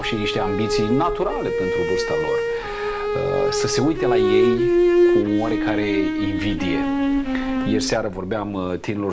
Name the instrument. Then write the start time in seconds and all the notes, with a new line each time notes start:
viola
0.00 G#4
1.30 A#4
2.62 G#4
3.96 F#4
4.57 F4
5.27 D#4
6.58 C#4
7.23 C4